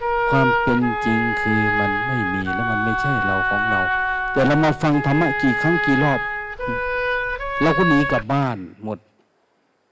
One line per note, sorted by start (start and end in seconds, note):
0.00 0.81 A#4
0.81 2.44 G#4
2.44 4.91 F#4
4.92 6.56 G#4
6.59 7.39 B4
7.39 8.21 C#5